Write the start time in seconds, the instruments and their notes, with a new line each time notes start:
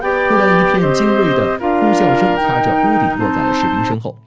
0.00 bassoon B3, clarinet G4, oboe D5, flute G5
0.80 bassoon C4, oboe C5, flute D#5
1.59 bassoon D4, clarinet F4, oboe A#4, flute F5
2.36 clarinet D#4, bassoon D#4, flute G5
3.18 bassoon C4, oboe C5, flute A5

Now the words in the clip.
突然，一片精锐的呼啸声擦着屋顶落在了士兵身后。